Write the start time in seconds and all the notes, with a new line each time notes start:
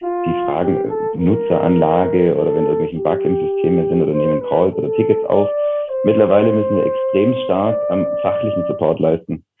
0.01 F4
0.62 G4
0.88 A4
1.18 A#4
2.33 A4
2.95 G4
4.11 C5
4.40 B4
4.71 A4
5.29 D5
5.88 C5
7.63 D5